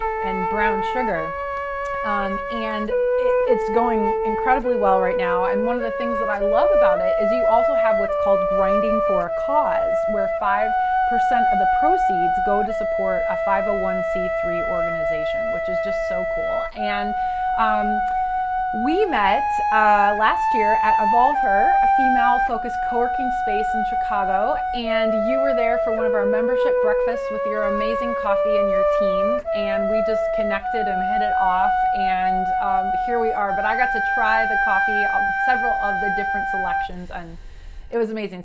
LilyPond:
\new Staff \with { instrumentName = "flute" } { \time 4/4 \tempo 4 = 52 a'4 cis''4. b'8 a'4 | b'4 cis''8 d''8 e''4 d''4 | e''4 fis''2 e''4~ | e''2~ e''8 fis''4.~ |
fis''8 gis''4 a''4 g''4 fis''8~ | fis''4. e''4 b'4 cis''8~ | cis''8 d''4 e''4 fis''4.~ | fis''4 g''2. | }